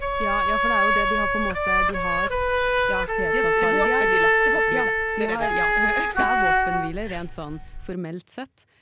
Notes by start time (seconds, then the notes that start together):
0.00 C#5
1.53 D5
1.92 C#5
2.29 B4
3.07 A4
5.39 G#4
6.15 F#4